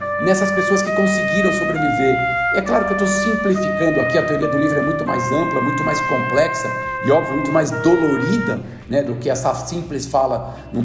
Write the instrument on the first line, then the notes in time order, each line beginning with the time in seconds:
trumpet
0.00 D5
0.85 D#5
1.75 F5
2.65 D5
3.54 D#5
4.41 D5
5.07 C5
7.70 A#4